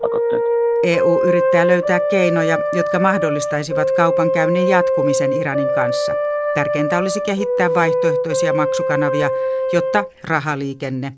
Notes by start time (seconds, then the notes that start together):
0.00 A#4
0.91 C5
1.82 D5
3.68 C5
5.51 D5
7.37 B4
8.29 C5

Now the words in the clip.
pakotteet. EU yrittää löytää keinoja, jotka mahdollistaisivat kaupankäynnin jatkumisen Iranin kanssa. Tärkeintä olisi kehittää vaihtoehtoisia maksukanavia, jotta rahaliikenne